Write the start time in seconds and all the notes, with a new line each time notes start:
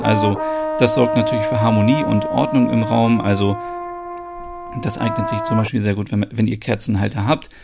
0.00 D4
0.36 D#4
3.02 F4
4.98 E4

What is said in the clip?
Also das sorgt natürlich für Harmonie und Ordnung im Raum. Also das eignet sich zum Beispiel sehr gut, wenn, wenn ihr Kerzenhalter habt.